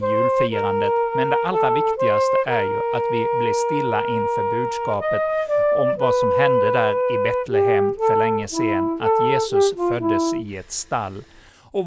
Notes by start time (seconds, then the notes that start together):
0.00 C5
0.50 A#4
1.48 A4
1.96 C5
2.46 A#4
4.98 D#5
5.47 D5
5.96 B4
7.47 G4
7.96 A4
8.49 E4
8.99 A4
9.47 G4
9.73 F4
9.97 E4